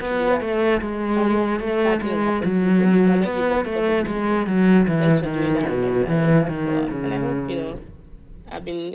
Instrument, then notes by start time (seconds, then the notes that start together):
cello
0.00 B3
0.40 A3
0.81 G#3
1.59 A3
2.02 G#3
2.44 F#3
3.24 B3
3.64 A3
4.07 G#3
4.46 F#3
4.87 E3
5.23 D#3
5.68 B2
6.06 E3
6.47 D#3
6.90 C#3